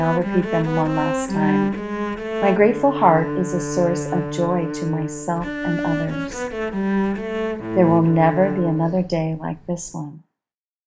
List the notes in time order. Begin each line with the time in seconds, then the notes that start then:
0.00 B3
0.23 G3
0.43 A3
0.64 B3
0.86 C4
1.28 G3
1.76 G#3
2.18 A3
2.59 D3
5.43 D4
6.09 C#4
6.32 B3
6.51 A3
6.72 G3
7.16 A3
7.59 A2
8.07 D3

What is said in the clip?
I'll repeat them one last time. My grateful heart is a source of joy to myself and others. There will never be another day like this one.